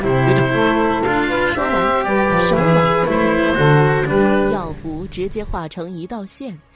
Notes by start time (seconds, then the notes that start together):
0.00 C3 E4 G4 C5
0.52 A3 A4
1.02 D4 F4 F5
1.27 B4
1.54 C4 G4 C5 E5
2.04 G3 B4 D5
2.30 F3
2.55 E3 G#4 E5
3.05 A3 E4 C5
3.54 D3 F#4 A4
4.05 G3 D4 G4 B4